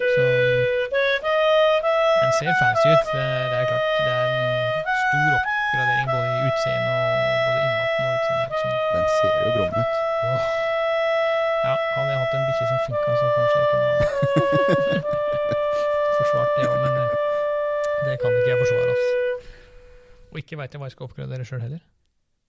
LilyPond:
\new Staff \with { instrumentName = "clarinet" } { \time 4/4 \tempo 4 = 99 b'4. cis''8 dis''4 e''4 | fis''8 e''8 dis''2. | fis''4 gis''4 e''2~ | e''2 dis''2 |
e''1~ | e''4~ e''16 d''2 cis''8.~ | cis''8. d''2.~ d''16~ | d''2 b'2 | }